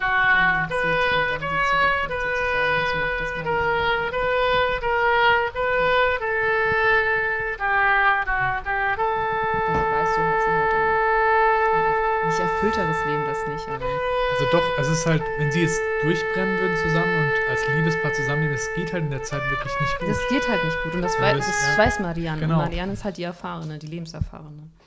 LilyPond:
\new Staff \with { instrumentName = "oboe" } { \time 4/4 \tempo 4 = 87 fis'4 b'4 cis''4 b'4~ | b'4 ais'4 b'4 ais'4 | b'4 a'2 g'4 | fis'8 g'8 a'2.~ |
a'1 | b'2 a'2~ | a'1 | d''8 cis''8 b'4. a'8 gis'4 | }